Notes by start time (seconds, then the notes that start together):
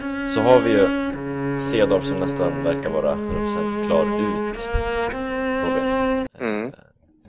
0.00 C#4
1.13 C#3
2.86 G#3
4.54 A#3
5.11 C4